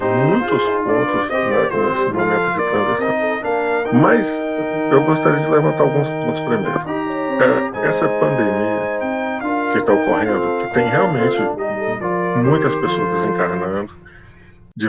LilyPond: <<
  \new Staff \with { instrumentName = "trumpet" } { \time 4/4 \tempo 4 = 140 c''2 d''4 dis''8 d''8 | c''4 f''4 d''4 dis''4 | f''4 g''2.~ | g''1 |
ais''2 gis''2~ | gis''4 g''4 f''4 g''4 | f''2. dis''4 | d''4 c''2. | }
  \new Staff \with { instrumentName = "horn" } { \time 4/4 g'4 gis'4 a'8 b'8 c''4 | f'8 g'8 a'4 ais'4. a'8 | ais'1~ | ais'1 |
dis''8 cis''4. c''2~ | c''2 ais'2 | a'4 ais'4 f'4 g'8 a'8 | ais'2 a'2 | }
  \new Staff \with { instrumentName = "trombone" } { \time 4/4 dis'4 f'2 g'4 | c'4 f'2 dis'4 | d'4 dis'2.~ | dis'2.~ dis'8 f'8 |
g'2 dis'2~ | dis'2 f'4 dis'8 d'8 | c'4 d'4 c'8 d'8 dis'4 | f'4 g'4 f'2 | }
  \new Staff \with { instrumentName = "tuba" } { \time 4/4 c'4 f'8 dis'8 d'4 c'8 ais8 | a8 g8 f4 ais4 c'4 | ais4 dis'2 dis4~ | dis1 |
dis'4 c'4 gis2~ | gis4 c'4 d'4 dis'4 | f'4 ais4 a4 g4 | f4 dis4 f2 | }
>>